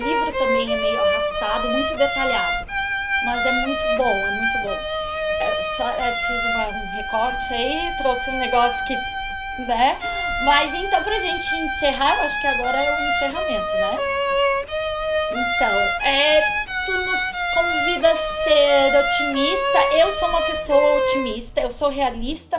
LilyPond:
\new Staff \with { instrumentName = "violin" } { \time 4/4 \tempo 4 = 90 ais'8 c''8 d''4 dis''4 f''4 | g''4 f''8 dis''8 g''4 dis''4~ | dis''4 f''4 g''2~ | g''2. f''4 |
g''2 gis''4 f''4 | dis''4 cis''4 dis''4 f''4 | gis''4 fis''4 f''4 dis''4 | f''4 cis''4 dis''4 c''4 | }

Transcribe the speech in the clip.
livro também é meio arrastado, muito detalhado. Mas é muito bom, é muito bom. É, só fiz uma, um recorte aí, trouxe um negócio que. né? Mas então, pra gente encerrar, eu acho que agora é o encerramento, né? Então, é tu nos convida a ser otimista. Eu sou uma pessoa otimista, eu sou realista,